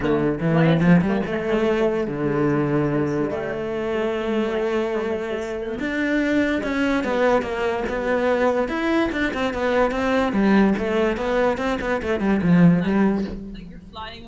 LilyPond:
\new Staff \with { instrumentName = "cello" } { \time 4/4 \tempo 4 = 145 d4 e4 f8 g8 a4~ | a4 d2. | a1~ | a2 d'2 |
cis'4 b4 ais4 b4~ | b4 e'4 d'8 c'8 b4 | c'4 g4 a4 b4 | c'8 b8 a8 g8 f4 g4 | }